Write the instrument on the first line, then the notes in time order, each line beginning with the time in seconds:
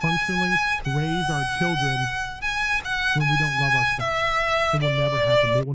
violin
0.00 G#5
0.84 F#5
2.41 G#5
2.84 F#5
3.20 G#5
3.99 E5
4.81 D5